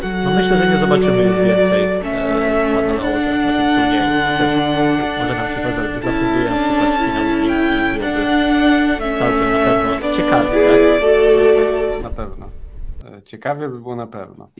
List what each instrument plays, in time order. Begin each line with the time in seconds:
0.00 cello F#3, viola F#4, violin A4 F#5
1.01 violin D5
2.01 cello A3, viola C#4, violin E5
3.00 viola D4, cello D4, violin F#5
3.99 cello D3
5.01 cello D4
6.01 cello C#4, viola E4, violin A5
6.49 viola D4
6.98 viola E4
7.47 violin G5
8.00 cello D4, viola D4, violin F#5
8.97 cello A3, viola C#4, violin E5
10.00 cello B3, viola D4, violin D5
10.51 viola E4, violin G#4
11.00 cello A3, viola F#4, violin A4